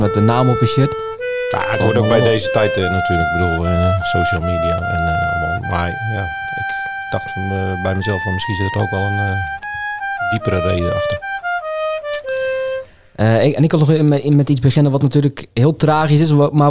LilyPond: \new Staff \with { instrumentName = "clarinet" } { \time 4/4 \tempo 4 = 150 a'2. b'4 | c''4 d''4 c''4 f''4~ | f''4 e''4 f''4 e''4 | f''2 g''2~ |
g''1 | a''4 ais''4 g''2 | gis''4 g''8 f''8 dis''4 d''4 | g''8 f''8 dis''4 d''8 c''4. | }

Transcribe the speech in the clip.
met de naam op een shirt. Ja, het wordt ook bij deze tijd uh, natuurlijk. Ik bedoel, uh, social media en allemaal. Maar ja, ik dacht bij mezelf van misschien zit er ook wel een diepere reden achter. Ik, en ik kan nog met, met, iets beginnen wat natuurlijk heel tragisch is, maar